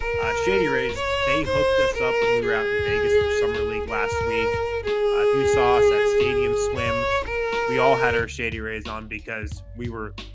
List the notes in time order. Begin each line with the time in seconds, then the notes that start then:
0.00 A#4
0.95 C#5
1.45 C5
1.94 A#4
2.41 G#4
3.87 A#4
4.82 G#4
6.75 C#5
7.26 A#4